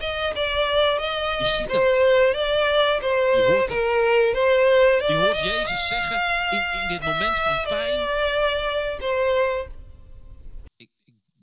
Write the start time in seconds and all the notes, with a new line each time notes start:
0.00 D#5
0.35 D5
0.98 D#5
1.69 C5
2.33 D5
3.01 C5
3.68 A#4
4.34 C5
5.00 D5
5.33 D#5
5.66 F5
7.02 E5
7.65 D5
9.01 C5